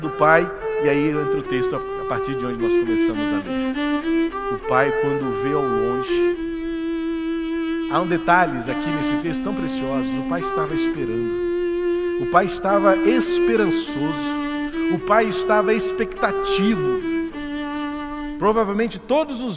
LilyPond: \new Staff \with { instrumentName = "viola" } { \time 4/4 \tempo 4 = 104 g'4 a'4 g'8 fis'8 g'4~ | g'8 f'8 e'8 d'8 c'8 d'8 e'8 g'8 | a'4 g'4. f'8 e'4~ | e'2. d'4 |
c'2 g'8 e'8 f'4~ | f'2 e'4 f'8 e'8 | d'4. e'8 fis'2 | g'4 fis'8 e'8 d'2 | }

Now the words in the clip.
do pai, e aí entra o texto a partir de onde nós começamos a ler. O pai, quando o vê ao longe, há um detalhes aqui nesse texto tão preciosos. O pai estava esperando, o pai estava esperançoso, o pai estava expectativo. Provavelmente todos os